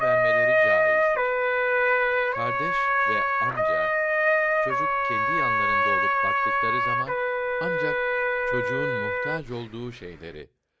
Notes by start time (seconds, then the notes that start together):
0.00 D#5
1.16 B4
2.33 C#5
3.56 D#5
4.70 C#5
7.07 B4